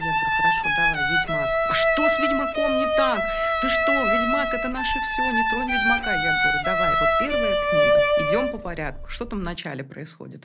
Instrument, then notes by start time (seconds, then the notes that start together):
violin
0.00 A5
0.63 G#5
0.94 F#5
1.27 E5
2.53 D#5
3.14 E5
4.76 A5
5.68 G5
6.02 F#5
6.63 E5
7.29 D5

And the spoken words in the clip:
Я говорю, хорошо, давай, Ведьмак. А что с Ведьмаком не так? Ты что, Ведьмак это наше все, не тронь Ведьмака. Я говорю, давай, вот первая книга, идем по порядку. Что там в начале происходит?